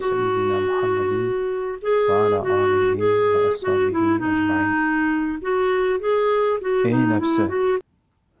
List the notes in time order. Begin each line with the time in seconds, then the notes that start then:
0.00 F#4
1.81 G#4
2.41 F#4
2.96 G#4
3.61 F#4
3.91 E4
4.18 D#4
5.41 F#4
5.99 G#4
6.60 F#4
6.89 D#4
7.18 E4
7.48 F#4